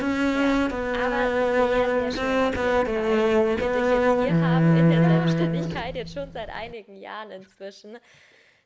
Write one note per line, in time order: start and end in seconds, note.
0.00 0.70 C#4
0.70 2.13 B3
2.16 2.52 C4
2.55 2.85 B3
2.85 3.57 A3
3.60 4.28 B3
4.28 5.71 E3